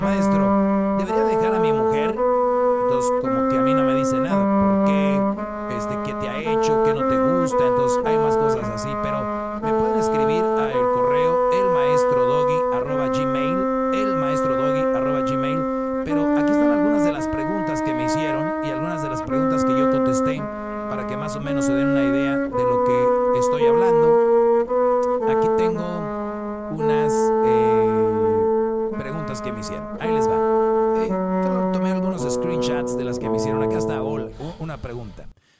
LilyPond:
\new Staff \with { instrumentName = "bassoon" } { \time 4/4 \tempo 4 = 56 g4 a4 b4 c'4 | g4 gis4 a8 c'8 b8 a8 | gis4 a4 b2 | c'2. d'4 |
dis'2 c'4 gis4 | cis'4 b4 ais4 b8 a8 | gis4 a2 gis4 | a4 fis4 b,4 a,4 | }